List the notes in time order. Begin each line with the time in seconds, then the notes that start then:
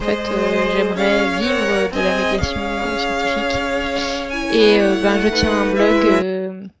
0.00 G#3 G#4 C5 D#5
0.94 C#4 C#5 F5
1.41 C4 A#4 F#5
1.69 A#3
1.90 C4 G#4 D#5 G#5
2.37 C#4 C#5 F5
4.29 E4 G#5
4.57 B3
4.79 A3 F#5
5.30 D#4 B4
5.75 G#3 E4 E5